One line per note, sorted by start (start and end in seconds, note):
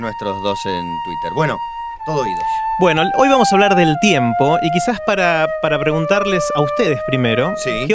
0.00 1.97 A#5
1.99 2.95 A5
2.95 3.93 G5
3.93 4.91 F5
4.93 5.90 D#5
5.90 6.87 D5
6.87 7.85 D#5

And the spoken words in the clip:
nuestros dos en Twitter. Bueno, todo oídos. Bueno, hoy vamos a hablar del tiempo y quizás para, para preguntarles a ustedes primero, Sí. ¿qué